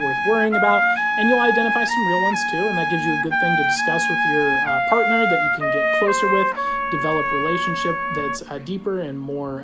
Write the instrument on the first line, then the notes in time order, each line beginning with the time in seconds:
trumpet
0.00 G#5
0.51 F5
0.96 G#5
1.88 A#5
2.32 G#5
3.30 G5
3.77 G#5
4.66 F5
5.60 D#5
6.07 C5
6.56 C#5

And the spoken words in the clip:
worth worrying about and you'll identify some real ones too and that gives you a good thing to discuss with your uh, partner that you can get closer with develop relationship that's uh, deeper and more